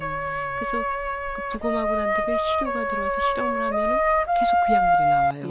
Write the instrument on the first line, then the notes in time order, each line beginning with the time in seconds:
flute
0.00 C#5
1.60 D#5
2.65 C#5
3.71 D#5
4.26 F5